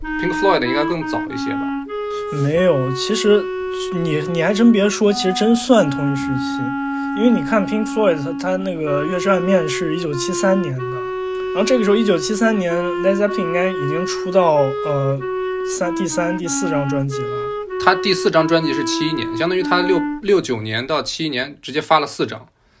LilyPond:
\new Staff \with { instrumentName = "clarinet" } { \time 4/4 \tempo 4 = 95 dis'4 e'8 dis'8 cis'4 gis'4 | fis'1 | b4 cis'2.~ | cis'2 fis'2 |
f'4 fis'2. | f'4 fis'2 gis'4 | fis'4 e'8 dis'8 cis'4 gis'4 | fis'4 e'2 d'4 | }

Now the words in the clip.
，Pink Floyd 应该更早一些吧？没有，其实你你还真别说，其实真算同一时期，因为你看 Pink Floyd，他他那个《月之暗面》是一九七三年的，然后这个时候一九七三年 Led Zeppelin 应该已经出到呃 三第三第四张专辑了。他第四张专辑是七一年，相当于他六六九年到七一年直接发了四张。